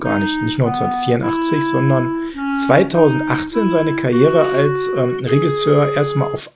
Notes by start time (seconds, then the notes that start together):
0.00 D#4
0.62 B3
1.19 E4
2.33 C#4
2.90 D#4
3.50 E4
4.08 F#4
5.23 G#4